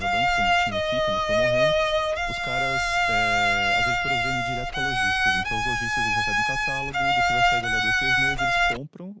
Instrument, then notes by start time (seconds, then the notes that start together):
violin
0.00 F5
0.71 D#5
2.16 F5
4.73 F#5
5.44 G#5
6.93 F5
7.63 F#5
8.37 F5